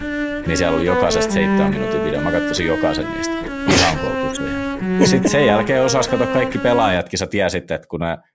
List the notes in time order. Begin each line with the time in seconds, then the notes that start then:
0.00 D4
0.46 C#4
0.86 B3
1.07 A3
1.29 G3
1.73 A3
2.15 D4
2.59 D#4
3.01 E4
3.47 C#4
3.94 C4
4.35 C#4
4.80 F#3
5.24 G#3
5.67 A#3
6.07 C4
6.53 C#4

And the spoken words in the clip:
niin siellä oli jokaisesta seitsemän minuutin video, mä katsoisin jokaisen niistä, ihan koukussa Sitten sen jälkeen osasi katsoa kaikki pelaajatkin, sä tiesit, että kun ne